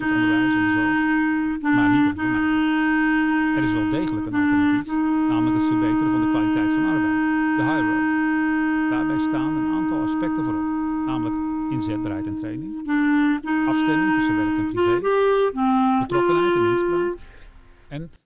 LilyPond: \new Staff \with { instrumentName = "clarinet" } { \time 4/4 \tempo 4 = 112 dis'2. d'4 | dis'1 | d'4 dis'2.~ | dis'1~ |
dis'1~ | dis'1 | d'4 dis'2~ dis'8 f'8 | g'4 c'4 f'2 | }